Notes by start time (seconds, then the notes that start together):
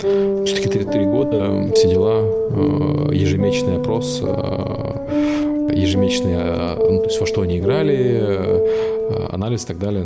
0.01 G3
0.86 D4
1.69 A3
2.53 D3
3.38 B3
4.23 C#4
5.07 D4
5.93 B3
6.75 A3
7.60 G3
8.44 A3